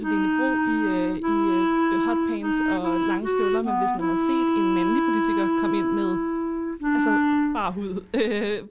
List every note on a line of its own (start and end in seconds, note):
0.00 1.19 D#4
1.19 2.39 E4
2.39 2.79 D#4
2.80 3.20 E4
3.21 3.61 F#4
3.61 3.98 B3
3.98 6.78 E4
6.79 7.59 D4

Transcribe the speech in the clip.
så Lene Bro i, øh, i øh, hotpants og lange støvler, men hvis man havde set en mandlig politiker komme ind med altså bare hud øh,